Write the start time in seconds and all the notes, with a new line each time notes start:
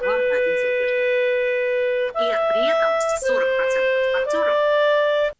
0.00 B4
2.14 E5
3.21 C5
4.25 D5